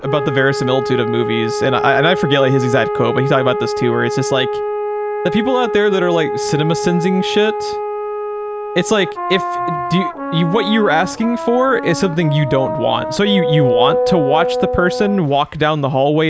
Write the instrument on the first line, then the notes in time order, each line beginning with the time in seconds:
trombone
0.00 G#4
9.15 F4
10.15 C#4
11.20 E4
11.69 C#4
12.19 D#4
13.21 B3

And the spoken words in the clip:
about the verisimilitude of movies and I and I forget like his exact quote but he talked about this too where it's just like the people out there that are like cinema sensing shit it's like if do you, you what you're asking for is something you don't want. So you you want to watch the person walk down the hallway